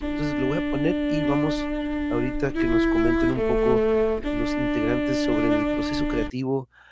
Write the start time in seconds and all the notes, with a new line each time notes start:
0.01 D4
2.54 E4
3.36 A3
4.24 D4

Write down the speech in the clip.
Entonces lo voy a poner y vamos ahorita que nos comenten un poco los integrantes sobre el proceso creativo